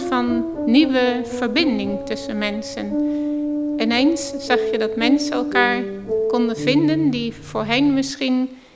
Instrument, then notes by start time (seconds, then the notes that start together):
tuba
0.00 F4
0.27 E4
0.55 D4
0.79 C4
1.04 A#3
1.30 B3
1.57 C4
1.84 C#4
2.89 D4
3.95 C#4
4.47 A3
5.00 D4
5.51 G3
6.07 A3
6.56 D3